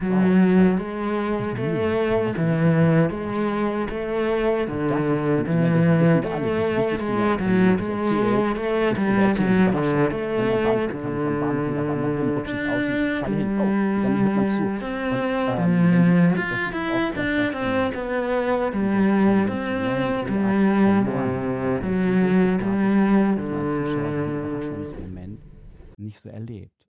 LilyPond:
\new Staff \with { instrumentName = "cello" } { \time 4/4 \tempo 4 = 77 fis4 gis4 a4 e4 | gis4 a4 d4 e4 | a4 gis8 fis8 gis4 a8 g8 | fis8 d8 a4 d2 |
d'4 g2 c'4 | f4 f'8 e'8 d'8 c'8 b4 | g4 c'4 g4 c4 | fis4 g4 d2 | }